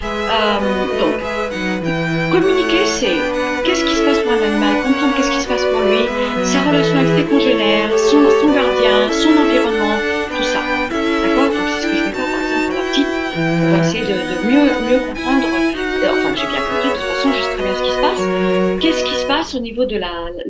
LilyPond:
<<
  \new Staff \with { instrumentName = "violin" } { \time 4/4 \tempo 4 = 99 e''4 dis''4 e''8 fis''8 g''4 | fis''4 g''8 fis''8 e''4 fis''4~ | fis''4 d''4 e''2 | cis''4 a'4 d''4 e''4 |
fis''4 g''4 e''4 fis''8 g''8 | a''4 g''2 fis''4~ | fis''4 gis''4 fis''4 e''4 | fis''8 e''8 dis''4 cis''4 dis''4 | }
  \new Staff \with { instrumentName = "violin" } { \time 4/4 b'1 | cis''4 b'4. a'4 b'8 | cis''4 b'2 a'8 gis'8 | a'4 cis''4 b'4 a'4~ |
a'4 b'4 a'2 | b'1~ | b'2. cis''4~ | cis''4 b'4 ais'4 b'4 | }
  \new Staff \with { instrumentName = "viola" } { \time 4/4 gis'4 fis'4 gis'8 dis'8 e'4~ | e'4 d'4 e'4 d'4 | cis'4 fis'4 b4 e'4~ | e'4 g'4 fis'4 e'4 |
d'2 e'4 d'8 e'8 | fis'2 e'4 dis'4~ | dis'4 e'4 fis'4 gis'4 | fis'1 | }
  \new Staff \with { instrumentName = "cello" } { \time 4/4 gis8 ais8 b8 a8 gis8 fis8 e4 | a4 b4 cis'4 d'4 | ais4 b8 a8 gis8 fis8 e4 | a2 b4 cis'4 |
d'4 b4 cis'4 d'4 | dis'4 e'4 e4 b4~ | b4 e'4 dis'4 cis'8 b8 | ais4 b4 fis4 b4 | }
>>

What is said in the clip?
Euh, donc, communiquer, c'est qu'est-ce qui se passe pour un animal, comprendre qu'est-ce qui se passe pour lui, sa relation avec ses congénères, son, gardien, son environnement, tout ça. D'accord? Donc, c'est ce que je vais faire, par exemple, pour la petite. On va essayer de, mieux, comprendre. Euh, enfin, j'ai bien compris, de toute façon, je sais très bien ce qui se passe qu'est-ce qui se passe au niveau de la,